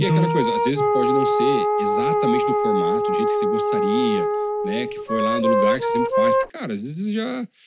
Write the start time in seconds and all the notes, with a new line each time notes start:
0.00 A#4
0.71 G#4
5.06 C#5
5.41 C5
5.78 A#4
6.09 C5